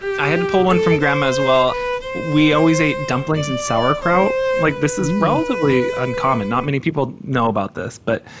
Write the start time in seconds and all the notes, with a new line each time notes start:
0.01 G4
0.69 A4
1.00 C5
1.67 B4
2.00 C5
3.35 D5
4.01 C5
4.67 B4